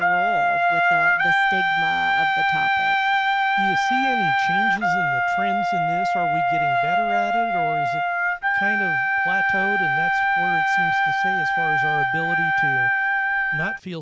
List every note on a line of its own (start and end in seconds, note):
0.00 1.18 F5
1.18 4.78 G5
4.79 8.39 F5
8.41 13.79 G5